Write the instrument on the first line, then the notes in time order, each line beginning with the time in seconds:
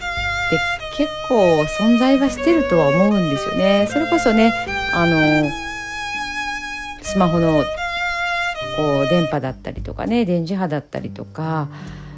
violin
0.00 F5
0.79 D#5
2.37 C#5
3.11 D#5
3.90 F5
4.67 G5
5.43 G#5
7.04 D#5
7.76 F5
8.54 D#5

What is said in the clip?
て結構存在はしてるとは思うんですよね。それこそねあのスマホのこう電波だったりとかね電磁波だったりとか